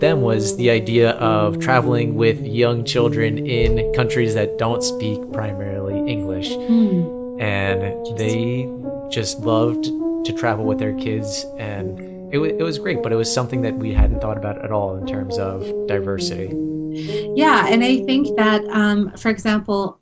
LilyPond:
\new Staff \with { instrumentName = "tuba" } { \time 4/4 \tempo 4 = 102 g4 fis4 e4 d4 | cis4 d4 a2 | b4 cis'4 d'4 b4~ | b4 ais4 b4 cis'4 |
dis'4 e'4 c'4 cis'4 | fis4 gis4 ais4 c'4 | cis'4. c'8 ais8 gis8 g8 f8 | dis4 gis4 g4 gis4 | }